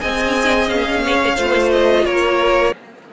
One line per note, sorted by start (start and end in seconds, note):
0.00 0.69 C4
0.00 1.36 G#4
0.00 1.03 D#5
0.00 0.68 G#5
0.68 1.37 C#4
0.68 1.70 F5
1.04 1.36 C#5
1.36 2.05 A3
1.36 2.72 F4
1.36 2.04 C5
1.71 2.04 D#5
2.04 2.72 A#3
2.04 2.72 A#4
2.04 2.72 C#5